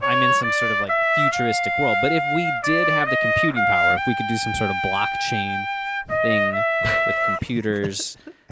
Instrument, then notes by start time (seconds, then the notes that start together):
trumpet
0.01 C#5
0.42 D5
0.87 E5
1.32 F5
2.62 D5
3.06 D#5
3.55 F5
3.96 G5
6.08 D#5
6.52 E5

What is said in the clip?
I'm in some sort of like futuristic world. But if we did have the computing power, if we could do some sort of blockchain thing with computers